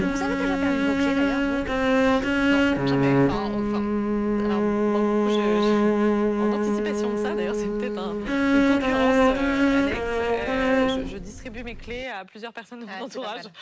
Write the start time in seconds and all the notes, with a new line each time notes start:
0.00 C#4
1.67 C4
2.23 C#4
2.76 C#3
3.31 G#3
8.27 C#4
8.81 C4
9.35 C#4
9.93 A#3
10.46 C4